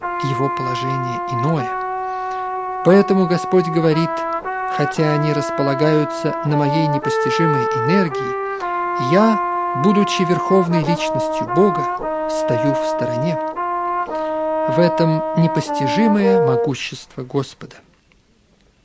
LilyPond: \new Staff \with { instrumentName = "trombone" } { \time 4/4 \tempo 4 = 115 f'2. fis'4~ | fis'2.~ fis'8 e'8~ | e'8 fis'4 e'2~ e'8~ | e'8 d'4 a'2 g'8~ |
g'8 f'2.~ f'8~ | f'8 dis'16 d'16 dis'4 f'4 dis'4~ | dis'2 f'4 dis'4~ | dis'2 d'4 ais4 | }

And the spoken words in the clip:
его положение иное. Поэтому Господь говорит– хотя они располагаются на моей непостижимой энергии, я, будучи верховной личностью Бога, стою в стороне. В этом непостижимое могущество Господа.